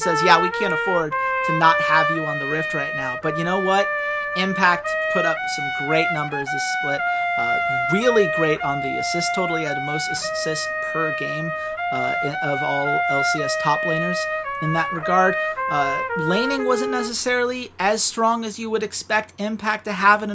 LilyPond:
\new Staff \with { instrumentName = "trumpet" } { \time 4/4 \tempo 4 = 112 a'4 ais'4 c''4 d''4 | dis''2 d''2~ | d''4 dis''4 fis''4 f''8 fis''16 gis''16 | fis''4 f''2 dis''4 |
f''2 fis''4 dis''4~ | dis''2 f''4 fis''4 | f''4 dis''2 cis''4 | dis''4 c''4 ais'4 gis'4 | }